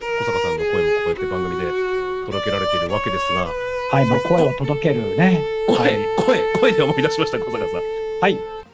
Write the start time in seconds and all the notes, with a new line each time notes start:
0.00 A#4
0.58 G#4
1.17 F#4
2.31 D5
2.89 C#5
3.45 B4
4.63 A4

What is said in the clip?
小坂さんの声もこうやって番組で届けられているわけですが、はい、まあ、声を届けるね。声、はい、声、声で思い出しました、小坂さん。はい、